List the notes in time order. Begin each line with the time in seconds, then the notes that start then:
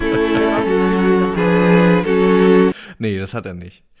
0.00 A3 C#4 E4 A4
0.65 F#3 F#4
1.35 F3 D4 G#4 B4
2.03 F#3 C#4 F#4 A4